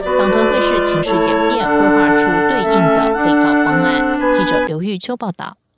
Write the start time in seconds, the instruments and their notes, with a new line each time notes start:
0.00 bassoon B3, clarinet F#4 D5, oboe B4
0.29 bassoon A3
0.53 bassoon G#3, clarinet F4
1.04 bassoon A3, clarinet E4 C#5, oboe A4
1.58 bassoon D3, clarinet D4 F#5
2.62 bassoon A3, clarinet C#4 E5
3.12 clarinet D4 F#5, bassoon D4
3.67 bassoon C4
4.18 bassoon B3, oboe B4, clarinet G#5